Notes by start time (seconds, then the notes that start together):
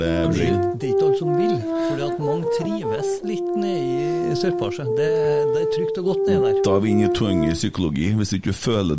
0.00 E4
0.36 F4
0.79 G4
1.20 F4
1.59 E4
1.98 F4
2.20 A4
2.42 A#4
2.60 E4
2.81 A4
2.98 G4
3.22 F4
4.82 A4
6.01 G4
6.84 F4
7.22 E4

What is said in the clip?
det Det er, blir det er ikke alle som vil, fordi at mange trives litt nede i sørpasset. Det, det er trygt og godt nede der. Da er vi inne i tvungen psykologi. Hvis du ikke føler